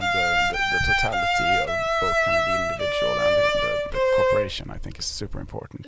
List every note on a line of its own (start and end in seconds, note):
0.00 0.53 F5
0.53 1.09 G5
1.12 1.66 F5
1.66 2.78 E5
2.78 3.90 D5
3.93 4.49 C5